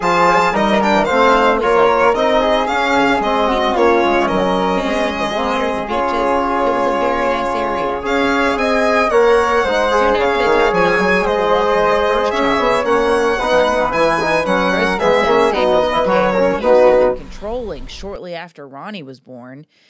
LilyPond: <<
  \new Staff \with { instrumentName = "violin" } { \time 4/4 \tempo 4 = 112 a''4 dis''8 g''8 f''4 cis''4 | dis''4 f''4 dis''4 cis''4 | dis''2. cis''4~ | cis''2. f''4 |
gis''4 fis''2 f''4 | gis''4 dis''2 e''4 | fis''2 gis''4 fis''4 | e''4 dis''4 cis''4 b'4 | }
  \new Staff \with { instrumentName = "flute" } { \time 4/4 gis'4 ais'4 c''4 ais'4~ | ais'8 gis'2 fis'8 f'4 | ais'4 gis'2.~ | gis'2. cis''4 |
dis''4 cis''4 c''4 cis''4~ | cis''4 c''2 cis''4~ | cis''4 b'2~ b'8 ais'8 | gis'4 fis'8 b'4 ais'8 fis'4 | }
  \new Staff \with { instrumentName = "trombone" } { \time 4/4 f'4 dis'8 d'8 c'4 f'4 | dis'4 cis'4 c'4 cis'4~ | cis'2 c'4 f'4~ | f'2. gis'4~ |
gis'4 ais'4 dis'8 gis'4.~ | gis'1 | cis'4 dis'4 e'8 dis'8 cis'4 | b8 cis'8 dis'8. e'16 fis'8 cis'8 dis'4 | }
  \new Staff \with { instrumentName = "bassoon" } { \time 4/4 f4 g4 a4 ais4 | c'4 cis'4 gis4 ais8 gis8 | fis4 gis2 cis4~ | cis2. cis'4 |
c'4 ais4 gis4 cis8 dis8 | f8 fis8 gis2 cis'8 b8 | ais4 b4 e4 fis4 | gis8 ais8 b4 fis4 b4 | }
>>